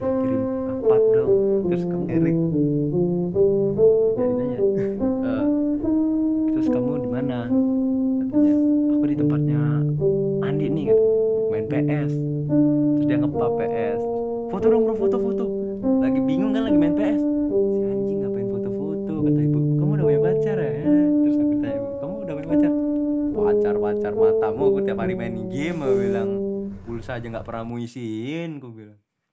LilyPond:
\new Staff \with { instrumentName = "tuba" } { \time 4/4 \tempo 4 = 72 c'4 a8 g8 f8 e8 d8 f8 | g8 a8 b8 g8 c'8 d'8 dis'4 | b4 c'4 d'4 d4 | g4 a4 d4 d'4 |
ais4. a8 g4 c'4 | d'4 g2 d4 | a4 d'4 cis'4 d'4 | gis4 a8 g8 fis4 g4 | }